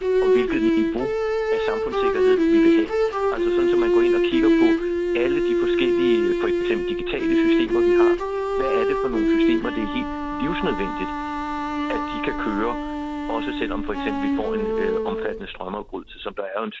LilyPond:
\new Staff \with { instrumentName = "viola" } { \time 4/4 \tempo 4 = 125 fis'4 e'4 a'2 | g'8 fis'8 e'4 a'8 g'8 f'4~ | f'4 e'4 f'2~ | f'2. e'4 |
f'4 g'2 e'4 | d'1~ | d'1~ | d'4 cis'4 a2 | }